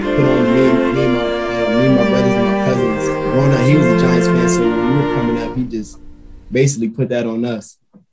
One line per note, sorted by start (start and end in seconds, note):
0.00 0.94 A3
0.00 0.45 D4
0.00 1.85 F4
0.00 0.94 C5
0.45 0.92 C4
0.94 1.86 A#3
0.94 3.70 A#3
0.94 2.76 D5
1.87 2.76 G3
1.87 3.68 G4
2.76 3.68 D#3
2.76 4.61 C5
3.68 4.60 F3
3.68 4.61 A3
3.68 5.53 F4
4.61 5.56 A#2
4.61 5.54 D4
4.61 5.54 A#4